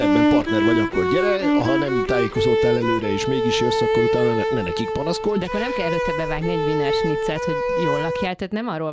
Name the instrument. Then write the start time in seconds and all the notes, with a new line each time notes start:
violin
0.00 D4
0.45 E4
0.92 F#4
1.40 D4
1.63 E4
1.86 F#4
2.07 G4
2.34 A4
2.81 B4
3.01 A4
5.45 B4
6.41 A4
7.34 B4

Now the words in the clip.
ebben partner vagy, akkor gyere, ha nem tájékozódtál előre, és mégis jössz, akkor utána ne, ne nekik panaszkodj. De akkor nem kell előtte bevágni egy Wiener Schnitzelt, hogy jól lakjál, tehát nem arról